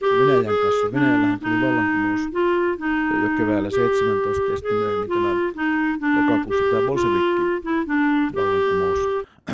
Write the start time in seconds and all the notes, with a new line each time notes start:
0.01 G4
0.44 G#4
0.91 D4
1.41 D#4
2.31 F4
2.77 D#4
3.69 G4
4.61 G#4
5.07 F4
5.54 D#4
5.99 D4
6.47 G4
6.93 F4
7.62 E4
7.85 D4
8.33 G4